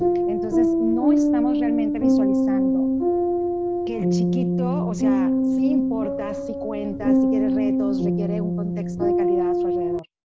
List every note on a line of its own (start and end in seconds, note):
0.00 0.50 F4
0.51 1.00 E4
1.00 2.00 D4
2.00 3.00 C4
3.00 4.00 F4
4.00 4.99 F3
4.99 5.99 C4
5.99 6.99 C#4
7.04 7.99 C4
7.99 8.99 F3
8.99 9.99 F4